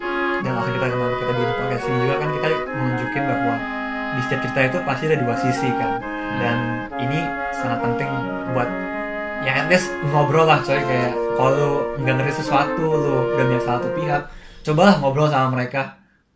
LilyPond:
<<
  \new Staff \with { instrumentName = "flute" } { \time 4/4 \tempo 4 = 135 cis''2 dis''4 f''4 | fis''4 dis''4 gis''8 fis''16 gis''16 f''4 | dis''2.~ dis''8 f''8~ | f''8 g''4 gis''2 f''8~ |
f''2~ f''8 dis''4.~ | dis''2 cis''2 | f''4 d''2 ais'4 | c''4 d''2 c''4 | }
  \new Staff \with { instrumentName = "oboe" } { \time 4/4 gis'4 ais'4 b'2 | cis''4 b'4 gis'2~ | gis'1~ | gis'8 ais'4 c''2 gis'8~ |
gis'4. ais'4. gis'4~ | gis'1 | c''4 ais'2 g'4 | a'4 ais'2~ ais'8 a'8 | }
  \new Staff \with { instrumentName = "clarinet" } { \time 4/4 f'4 fis'2 gis'4 | fis'2 dis'4. cis'8 | c'2.~ c'8 cis'8~ | cis'4. dis'2 cis'8~ |
cis'1~ | cis'4 c'4 f'2~ | f'2. dis'4~ | dis'4 f'2. | }
  \new Staff \with { instrumentName = "bassoon" } { \time 4/4 cis'4 fis4 b4 ais8 gis8 | ais4 b4 c'4 cis'4 | gis2.~ gis8 cis'8 | c'8 ais4 gis2 cis8~ |
cis8 cis'8 c'8 ais8 gis8 fis8 f8 fis8 | gis2 cis2 | a4 ais2 dis'4 | d'8 c'8 ais2 f4 | }
>>